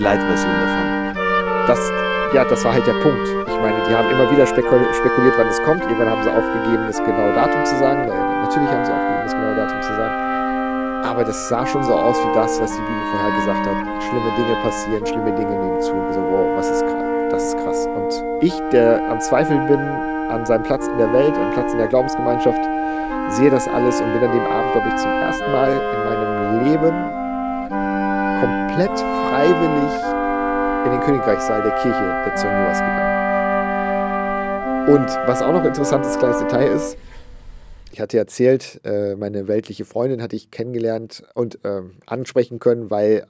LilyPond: <<
  \new Staff \with { instrumentName = "flute" } { \time 4/4 \tempo 4 = 52 g''4 d''2 f''4 | g''2 f''4 g''8 f''8 | dis''2 g''4 ais''4 | gis''4 f''2. |
g''2 gis''4 g''4 | gis''4 g''4 f''2 | g''4 f''2 e''4 | d''2 e''4 d''4 | }
  \new Staff \with { instrumentName = "oboe" } { \time 4/4 ais'4 d''16 a'16 c''8 ais'4 c''4 | d''4 c''8 ais'8 a'4 g'4~ | g'2 c''4 cis''4 | c''4 ais'2.~ |
ais'1 | c''1 | b'4 c''4 g'2~ | g'1 | }
  \new Staff \with { instrumentName = "clarinet" } { \time 4/4 d'4 ais'8 a'4 g'8 f'4~ | f'4 e'4 f'4 d'4 | c'2 dis'2~ | dis'4 d'2. |
dis'2 f'4 dis'4~ | dis'8 f'8 g'8 dis'8 gis'4 d'8 c'8 | d'4 c'4 d'4 c'4 | b2 c'4 d'4 | }
  \new Staff \with { instrumentName = "bassoon" } { \time 4/4 g4 fis4 g4 a4 | ais4 c'4 d'4 b4 | c'2~ c'8 ais8 gis8 g8 | gis4 ais2. |
dis'2 d'4 dis'4 | c'8 d'8 dis'8 c'8 gis2 | g4 a4 b4 c'4 | g2 c'4 b4 | }
>>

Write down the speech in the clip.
Light-Version davon. das, ja, das war halt der Punkt. Ich meine, die haben immer wieder spekul spekuliert, wann es kommt. Irgendwann haben sie aufgegeben, das genaue Datum zu sagen, weil natürlich haben sie aufgegeben, das genaue Datum zu sagen. Aber das sah schon so aus wie das, was die Bibel vorher gesagt hat. Schlimme Dinge passieren, schlimme Dinge nehmen zu. Und wir so, wow, was ist das ist krass. Und ich, der am Zweifel bin, an seinem Platz in der Welt, an Platz in der Glaubensgemeinschaft, sehe das alles und bin an dem Abend, glaube ich, zum ersten Mal in meinem Leben komplett freiwillig in den Königreichssaal der Kirche der Zeugen Jehovas gegangen. Und was auch noch interessantes kleines Detail ist, ich hatte erzählt, äh, meine weltliche Freundin hatte ich kennengelernt und ähm, ansprechen können, weil